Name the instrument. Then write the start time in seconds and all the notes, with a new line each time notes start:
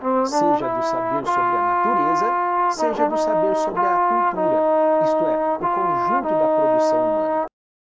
trombone
0.00 C4
0.30 D4
0.60 E4
1.25 F4
2.77 D#4
2.96 D4
3.09 D#4
3.75 F4
4.34 D#4
5.62 F4
6.22 D#4